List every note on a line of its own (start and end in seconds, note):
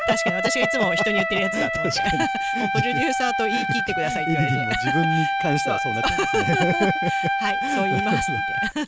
0.00 1.94 E5
1.95 3.88 G5
3.88 4.84 F#5
4.84 8.71 G5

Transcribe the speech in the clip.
確かに私がいつも人に言ってるやつだと思って。もうプロデューサーと言い切ってくださいってエ言われてリリンも。自分に関してはそうなっちゃうんですね。はい、そう言いますって。